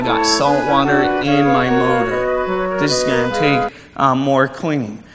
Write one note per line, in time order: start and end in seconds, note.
0.00 0.43 A3
0.00 0.43 E4
0.00 0.43 C#5
0.00 0.41 A5
0.43 0.64 B3
0.43 0.64 D4
0.43 0.84 B4
0.43 0.82 G#5
0.65 0.84 C#4
0.65 0.82 E4
0.82 1.25 D4
0.82 1.23 F#4
0.82 1.04 A4
0.82 1.22 F#5
1.04 1.25 B4
1.24 1.43 C#4
1.24 1.66 G#4
1.24 2.27 C#5
1.24 1.63 F5
1.43 1.63 B3
1.63 2.09 A#3
1.63 3.29 F#4
1.63 1.83 F#5
1.86 2.06 F5
2.07 2.46 B3
2.07 2.48 D#5
2.27 2.68 B4
2.46 2.86 F#3
2.46 2.88 C#5
2.70 2.88 A#4
2.86 3.07 B3
2.86 3.69 B4
2.86 3.29 D#5
3.10 3.29 A#3
3.29 3.69 G#3
3.29 3.69 G#4
3.29 3.69 F5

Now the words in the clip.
got salt water in my motor. This is going to take um, more cleaning.